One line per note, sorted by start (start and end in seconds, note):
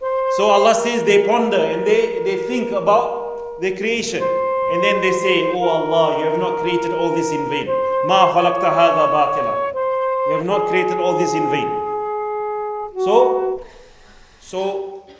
0.00 0.69 C5
0.69 4.18 A#4
4.18 5.58 C5
5.58 7.65 A#4
7.65 8.35 C5
8.35 9.73 C#5
9.73 10.42 C5
10.46 12.90 G#4
12.91 13.60 F#4